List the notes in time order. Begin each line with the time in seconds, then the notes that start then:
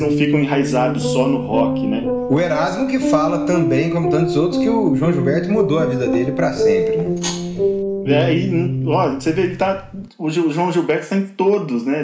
0.00 D3
0.99 B3
1.51 C4
2.04 B3
2.49 C#4
3.01 D4
3.51 E4
4.02 F4
4.51 C4
5.03 F3
5.53 G3
5.77 B3
6.04 C4
6.56 A3
7.04 F3
7.57 G3
8.05 C3